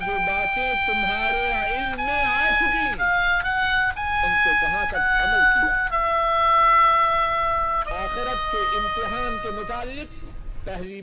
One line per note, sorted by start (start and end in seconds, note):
0.00 1.97 G5
1.97 2.96 G#5
2.98 3.43 F5
3.43 3.93 F#5
3.96 4.93 G#5
4.93 5.91 F#5
5.91 7.86 E5
7.86 9.82 D#5